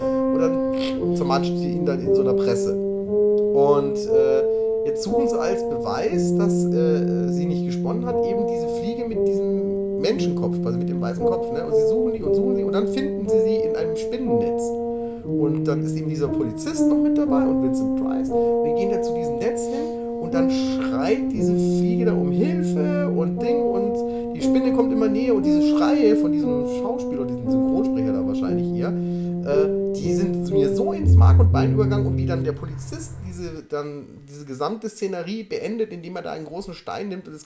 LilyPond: \new Staff \with { instrumentName = "tuba" } { \time 4/4 \tempo 4 = 59 c'4 f4 g4 gis4 | a4 ais4 f2 | ais4 g4 f4 ais8 a8 | g4 a4 ais4 dis4 |
dis'8 d'8 c'4 ais2 | c'4 f2 ais4 | c'4 d'4 b4 c'4 | f4 g8 f8 g8 f,8 c4 | }